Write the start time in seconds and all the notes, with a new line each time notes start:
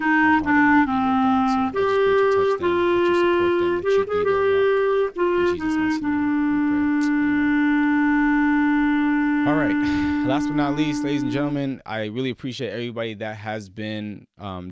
0.00 D#4
0.43 D4
0.86 C4
1.73 G4
2.60 F4
3.83 G4
4.07 G#4
4.24 G4
5.16 F4
5.56 D#4
6.00 D4